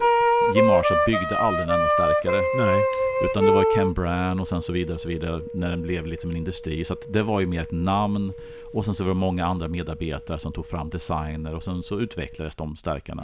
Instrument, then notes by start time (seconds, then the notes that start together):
saxophone
0.00 A#4
0.54 C5
0.81 D5
1.11 D#5
1.67 D5
2.25 C5
3.36 A4
3.92 A#4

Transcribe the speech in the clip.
Jim Marshall byggde aldrig en enda stärkare. Nej. Utan det var Ken Brand och sen så vidare och så vidare när den blev lite som en industri. Så det var ju mer ett namn och sen så var det många andra medarbetare som tog fram designer och sen så utvecklades de stärkarna.